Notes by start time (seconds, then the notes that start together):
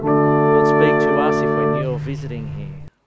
0.00 D3 A3 F#4
0.06 D5